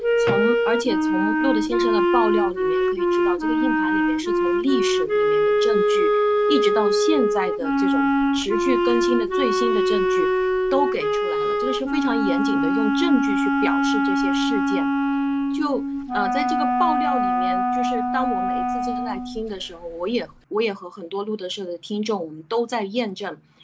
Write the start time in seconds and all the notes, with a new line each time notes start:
0.00 A#4
0.85 D#4
1.68 F4
2.52 F#4
2.95 F4
3.37 D#4
4.22 F4
4.64 F#4
5.06 G#4
7.59 C#4
8.47 F4
9.28 F#4
10.97 G#4
11.82 C#4
16.06 B3